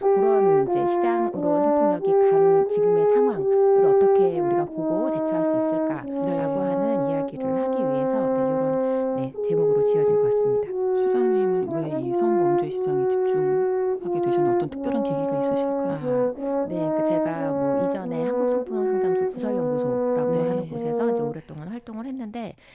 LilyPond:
\new Staff \with { instrumentName = "horn" } { \time 4/4 \tempo 4 = 90 g'4 f'4 d'4 g'4 | gis'4 g'4. f'8 dis'4~ | dis'4 cis'2 c'4~ | c'2 gis'2 |
fis'4. e'16 dis'16 f'4 fis'4~ | fis'4 f'4 cis'2 | b8 cis'8 dis'4 cis'4 b4 | fis'4 b2 ais4 | }